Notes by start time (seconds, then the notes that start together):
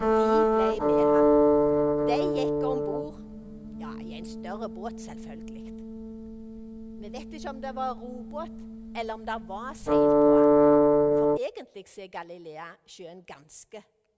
0.00 A3
0.79 D3
3.02 A3
9.85 D3